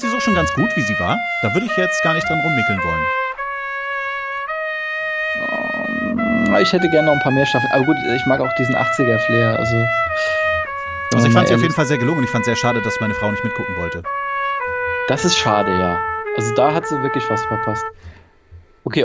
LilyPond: \new Staff \with { instrumentName = "trumpet" } { \time 4/4 \tempo 4 = 107 cis''4 dis''4 f''4 dis''4 | f''4 c''4 cis''2 | dis''2. e''4 | fis''4 gis''4 fis''4 e''4 |
dis''4 e''4 dis''4 cis''4~ | cis''4 b'2.~ | b'4 cis''4 b'4 a'4~ | a'4 gis'4 a'2 | }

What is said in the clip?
sie so schon ganz gut, wie sie war. Da würde ich jetzt gar nicht dran rummickeln wollen. Um, ähm, ich hätte gerne noch ein paar mehr Staffeln. Aber gut, ich mag auch diesen 80er-Flair. Also, also ich fand sie auf jeden Fall sehr gelungen und ich fand sehr schade, dass meine Frau nicht mitgucken wollte. Das ist schade, ja. Also da hat sie wirklich was verpasst. Okay,